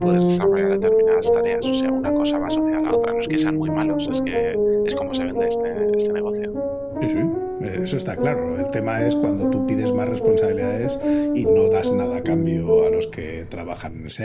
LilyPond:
\new Staff \with { instrumentName = "tuba" } { \time 4/4 \tempo 4 = 147 f4 g4 a4 ais4 | c'4 d'4 dis'4 ais4 | dis4 dis'8 d'8 c'8 ais8 gis4 | cis'8 c'8 ais4 gis2 |
cis'4 dis'8 e'8 fis'4 fis4 | b4 cis'4 d'4 c'4 | b4 a4 b8 cis'8 d'4 | a4 b4 e4 a4 | }